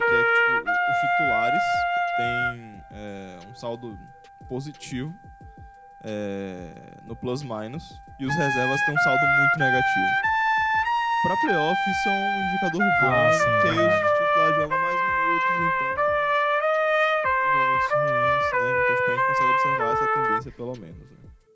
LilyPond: \new Staff \with { instrumentName = "trumpet" } { \time 4/4 \tempo 4 = 94 ais'4 f''2. | g''1~ | g''1~ | g''4 gis''4 f''4 g''4 |
a''4 ais''4 g''2 | f''8 dis''8 d''8 dis''8 d''4 c''4~ | c''4 d''4 dis''4 c''4 | d''4 b'4 c''4 a'4 | }